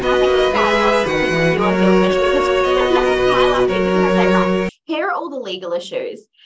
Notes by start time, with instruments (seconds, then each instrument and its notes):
0.00 cello B3, viola F#4, violin B4 D#5
0.24 cello A#3
0.52 cello G#3, viola G#4, violin E5
1.05 cello D#3, viola F#4, violin F#5
1.30 cello E3
1.57 cello F#3, violin A#4 C#5
2.11 cello A#3, violin C#5
2.63 cello B3, violin D#5
2.89 violin B4
3.04 violin A#4
3.16 cello B2, violin B4
3.67 cello F#3, violin A#4 C#5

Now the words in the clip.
And I think that's why I love working with you on Deals Mish because it makes my life easy because I say, right, here are all the legal issues.